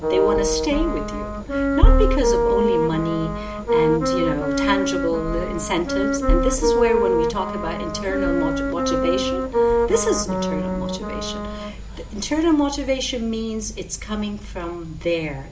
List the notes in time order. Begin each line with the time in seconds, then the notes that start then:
0.00 D#3
0.69 G#3
1.48 C#4
1.83 C4
2.21 A#3
2.90 G#3
3.66 A#3
3.99 C4
4.39 C#4
5.11 G#3
5.84 C#4
6.20 C4
6.61 A#3
7.32 G#3
8.08 C#4
8.75 C4
9.52 A#3
9.88 G#3
10.26 F#3
10.99 G#3